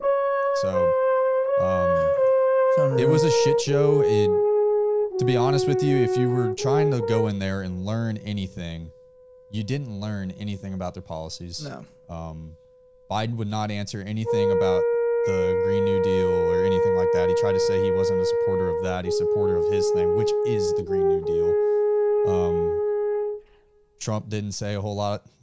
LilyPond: \new Staff \with { instrumentName = "horn" } { \time 4/4 \tempo 4 = 82 cis''4 c''4 cis''4 c''4 | ais'4 gis'2 fis'4~ | fis'4 gis'8 ais'8 b'2~ | b'1~ |
b'2.~ b'8 ais'8~ | ais'1~ | ais'2 gis'2~ | gis'8 g'8 gis'2. | }